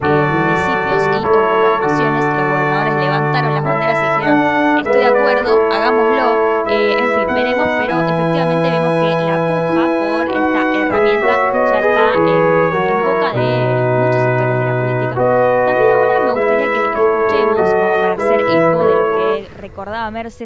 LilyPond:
<<
  \new Staff \with { instrumentName = "trumpet" } { \time 4/4 \tempo 4 = 99 d''2 cis''4 d''4~ | d''2 e''4 fis''4 | e''8 d''8 cis''2 e''4 | fis''4 gis''2.~ |
gis''4 fis''4 e''4 dis''4 | cis''2 b'2~ | b'4 dis''2 e''4 | cis''4 dis''4 e''4 cis''4 | }
  \new Staff \with { instrumentName = "horn" } { \time 4/4 a'1~ | a'1 | b'4 a'2 b'4~ | b'1~ |
b'2~ b'8 cis''4 b'8~ | b'4 ais'4 fis'2~ | fis'4 b'2. | a'2 b'4. a'8 | }
  \new Staff \with { instrumentName = "trombone" } { \time 4/4 fis'2 e'4 fis'4~ | fis'2 e'4 d'4 | b4 e'2.~ | e'8 dis'8 e'2.~ |
e'4 fis'4 gis'8 fis'4 gis'16 a'16 | gis'4 fis'8 e'8 dis'2~ | dis'4 fis'2 e'4~ | e'4 fis'4 e'2 | }
  \new Staff \with { instrumentName = "tuba" } { \time 4/4 d8 e8 fis8 g8 a4 d4~ | d2 cis'4 d'4 | gis4 a2 gis4 | b4 e2. |
e'4 dis'4 gis8 ais8 b4 | e4 fis4 b,2~ | b,4 b4 a4 gis4 | a8 gis8 fis4 gis8 e8 a4 | }
>>